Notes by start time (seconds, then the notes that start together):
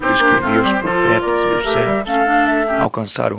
0.00 C4 D#4 G4 C5
0.18 A#3 D4
0.41 A3 C4 F4
0.62 G3 G4
0.81 F3 F4 A4
1.21 A#3 A#4 D5
1.63 A3 G4 E5
1.84 G3
2.05 A3 C#4 A4 F5
2.25 D4
2.46 E5
2.67 C#4 G4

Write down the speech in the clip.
prescrevi aos profetas, meus servos, alcançaram